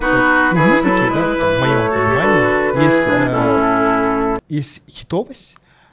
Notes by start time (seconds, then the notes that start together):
0.00 B3 D#4 F#4 B4
0.54 E3 E4 G#4
0.83 F#3 A4
1.08 G#3 B4
1.37 E3
1.62 A3 C#5
1.90 F#4 A4
2.07 G4
2.19 D3 F#4 B4
2.74 E3 E4 G#4
3.05 D4
3.29 A2 C#4 E4 A4